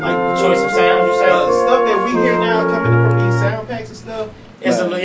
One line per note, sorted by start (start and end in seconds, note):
0.00 0.37 F3
0.00 0.71 C4
0.00 0.36 A4
0.00 1.41 F5
0.37 0.71 G3
0.37 0.72 A#4
0.71 1.41 A3
0.71 2.12 F4
0.71 1.75 C5
1.45 2.11 A#3
1.45 2.15 C#5
1.75 2.10 A#4
2.11 2.81 F3
2.11 2.47 D#4
2.11 2.84 A4
2.11 2.47 C5
2.47 3.56 C#4
2.47 3.53 A#4
2.83 3.54 A#2
2.83 3.55 F4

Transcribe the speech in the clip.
Like the choice of sounds you say? uh, stuff that we hear now coming from these sound packs and stuff. it's a, Right.